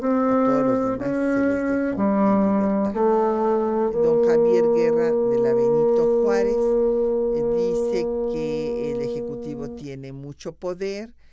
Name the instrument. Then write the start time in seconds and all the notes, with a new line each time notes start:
bassoon
0.00 C4
0.98 C#4
1.96 G3
2.93 A3
3.91 A#3